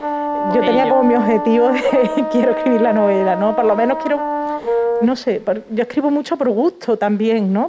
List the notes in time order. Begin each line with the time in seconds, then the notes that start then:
0.00 D4
1.88 D#4
4.15 D4
4.63 A#3